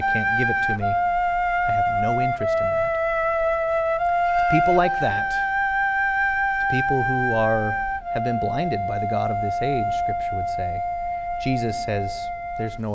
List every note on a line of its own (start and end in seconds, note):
0.00 0.78 G5
0.80 2.38 F5
2.38 3.98 E5
3.98 4.78 F5
4.81 8.00 G5
8.00 12.80 F5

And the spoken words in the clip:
can't give it to me, I have no interest in that. To people like that, to people who are, have been blinded by the God of this age, Scripture would say, Jesus says, There's no